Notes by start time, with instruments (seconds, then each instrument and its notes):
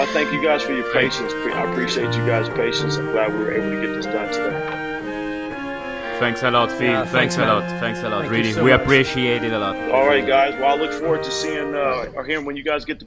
0.00 double bass A3, cello F4, clarinet C5, trumpet C5
0.50 double bass A#3, trumpet D5
0.80 clarinet A#4
1.01 double bass D#3, cello G4, trumpet C5
1.26 cello D#4
1.50 double bass F3, cello C4, clarinet A4
1.75 cello F4
1.91 cello D#4
2.00 double bass A#2, cello D4, clarinet F4, trumpet A#4
2.50 double bass D#3, cello D#4, clarinet G4
2.77 double bass D3
3.02 double bass D#3
3.25 double bass F3, clarinet G#4
3.50 double bass G3, clarinet A#4, trumpet D#5
4.03 double bass G#3, clarinet C5, trumpet F5
4.25 double bass A#3, cello D4, clarinet A#4
4.49 double bass D#3, cello D#4, trumpet G5
5.02 double bass G#3, clarinet C5, trumpet G#5
5.51 double bass C#4, cello F4, clarinet C#5
5.78 double bass C4
6.02 double bass A#3, trumpet G5
6.51 double bass C4, cello E4, clarinet C5
6.78 trumpet G#5
7.01 double bass F3, cello F4
8.52 double bass D4, clarinet A#4, trumpet F5
9.04 cello D#4, double bass D#4, trumpet G5
9.31 double bass D4
9.52 double bass C4, clarinet C5
9.76 double bass A#3
10.00 double bass G#3, trumpet F5
10.51 double bass A#3, cello D4, clarinet A#4
10.76 clarinet G#4
11.00 double bass D#3, cello A#3, clarinet G4, trumpet D#5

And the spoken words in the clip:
I thank you guys for your patience. I appreciate you guys' patience. I'm glad we were able to get this done today. Thanks a lot, Phil. Yeah, thanks, thanks a lot. Thanks a lot. Thank really, so we much. appreciate it a lot. Appreciate All right, guys. Well, I look forward to seeing uh, or hearing when you guys get the